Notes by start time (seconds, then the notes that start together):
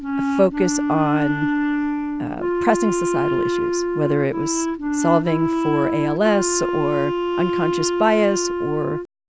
0.00 C#4
0.51 D4
2.38 F4
4.29 E4
4.77 D4
5.23 E4
6.20 F4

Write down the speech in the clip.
focus on uh, pressing societal issues, whether it was solving for ALS or unconscious bias or